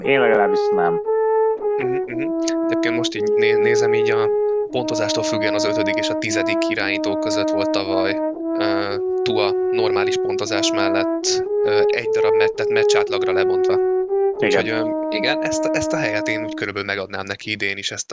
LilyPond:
\new Staff \with { instrumentName = "horn" } { \time 4/4 \tempo 4 = 115 gis'2 a'4 gis'8 fis'8 | e'2 gis'2~ | gis'4 dis'2. | e'4 dis'2 e'8 dis'8 |
e'4 fis'2. | e'4. fis'8 gis'4 a'4 | gis'4 fis'2 g'8 gis'8 | dis'1 | }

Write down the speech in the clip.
Én legalábbis nem. Uh-huh, uh-huh. Egyébként most így nézem így a pontozástól függően az ötödik és a tizedik irányító között volt tavaly Tua normális pontozás mellett egy darab mettet meccs átlagra lebontva. Igen. Úgyhogy igen, ezt a, ezt a helyet én úgy körülbelül megadnám neki idén is, ezt